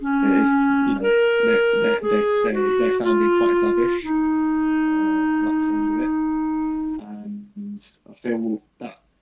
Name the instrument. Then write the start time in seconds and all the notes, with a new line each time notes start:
clarinet
0.00 C#4
1.00 A#4
2.00 G#4
2.51 F#4
3.01 F4
4.01 D#4